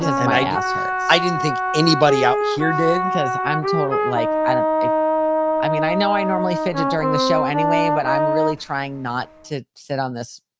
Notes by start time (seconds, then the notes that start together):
0.00 C#4
0.54 F#4
2.06 G#4
2.59 F#4
3.63 G4
3.91 G#4
4.14 D#4
6.72 C#4
7.01 C4
7.52 D4
8.04 D#4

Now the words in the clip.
because my I ass hurts. I didn't think anybody out here did. because I'm totally like I don't. If I mean, I know I normally fidget during the show anyway, but I'm really trying not to sit on this